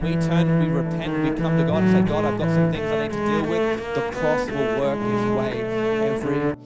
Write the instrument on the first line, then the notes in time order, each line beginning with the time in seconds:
cello
0.00 E3
1.03 D#3
1.38 E3
1.72 F#3
2.08 G#3
2.39 E3
2.76 A3
3.10 G#3
3.44 A3
3.78 A#3
4.13 B3
4.50 A3
4.82 G#3
5.52 A3
6.22 D3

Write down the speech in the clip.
we turn and we repent and we come to God and say, God, I've got some things I need to deal with, the cross will work its way every